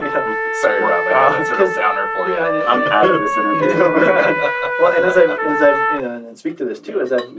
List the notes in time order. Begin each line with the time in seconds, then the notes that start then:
0.00 A4
2.43 D5
3.02 C#5
3.61 B4
5.38 A4